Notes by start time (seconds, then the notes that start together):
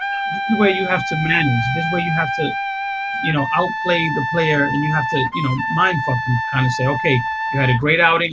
0.00 G5
3.36 A5
5.31 C6
5.58 A5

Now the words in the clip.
This is where you have to manage. This is where you have to, you know, outplay the player and you have to, you know, mind fuck them, kind of say, okay, you had a great outing.